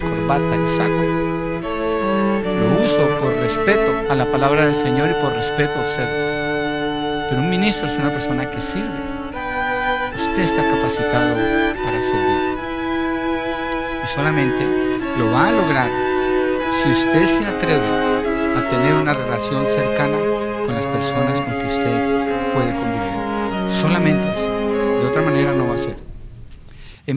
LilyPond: <<
  \new Staff \with { instrumentName = "violin" } { \time 4/4 \tempo 4 = 74 b'2 cis''4 d''4 | e''4 fis''2.~ | fis''2.~ fis''8 g''8~ | g''8 a''4 fis''8 g''8 a''4 gis''8~ |
gis''2~ gis''8 a''4.~ | a''8 gis''4 fis''4 e''4 dis''8~ | dis''4. f''2~ f''8~ | f''4 dis''4. cis''4. | }
  \new Staff \with { instrumentName = "violin" } { \time 4/4 gis'2 a'2~ | a'1~ | a'2.~ a'8 b'8~ | b'8 a'2 b'4.~ |
b'2~ b'8 cis''4 b'8~ | b'4. gis'4. ais'8 c''8~ | c''4. cis''4 gis'4. | ais'2 gis'2 | }
  \new Staff \with { instrumentName = "viola" } { \time 4/4 e'2. d'4~ | d'8 cis'8 d'2.~ | d'1~ | d'8 e'4 d'8 e'8 fis'4 e'8~ |
e'4. fis'4 e'4 fis'8~ | fis'8 e'4 dis'4 e'8 fis'8 gis'8~ | gis'2~ gis'8 cis'4.~ | cis'2 c'4 f'4 | }
  \new Staff \with { instrumentName = "cello" } { \time 4/4 e2 a8 g8 fis8 d8 | a4 d2.~ | d4. d'4 cis'4 b8~ | b8 cis'4 d'4 dis'4 e'8~ |
e'4. dis'4 cis'4 dis'8~ | dis'8 e'4 c'4 cis'4 gis8~ | gis4. cis4 cis'4 c'8 | ais8 gis8 fis4 gis4 cis4 | }
>>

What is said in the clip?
corbata y saco. Lo uso por respeto a la palabra del Señor y por respeto a ustedes. Pero un ministro es una persona que sirve. Usted está capacitado para servir. Y solamente lo va a lograr si usted se atreve a tener una relación cercana con las personas con que usted puede convivir. Solamente así. De otra manera no va a ser. El